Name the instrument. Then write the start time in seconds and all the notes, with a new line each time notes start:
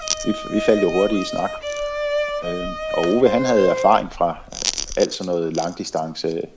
violin
0.00 D#5
1.62 D5
2.42 D#5
3.24 C5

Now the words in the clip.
vi, vi faldt jo hurtigt i snak. Øh, og Ove han havde erfaring fra alt sådan noget langdistance,